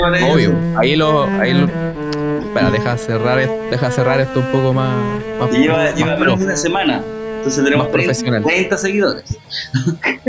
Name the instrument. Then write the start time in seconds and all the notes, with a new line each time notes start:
cello
0.02 E3
0.99 A3
1.20 G3
1.44 F3
1.70 E3
1.94 D3
2.42 G#3
2.92 A3
3.74 B3
4.23 C4
4.73 G#3
5.20 A3
5.68 D3
5.93 E3
6.17 F#3
6.43 D3
6.67 A3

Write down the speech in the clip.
obvio. Ahí lo. Ahí lo espera, deja cerrar, deja cerrar esto un poco más. más Y lleva, más lleva menos de una semana. Entonces tenemos Más 30, profesional. 30 seguidores.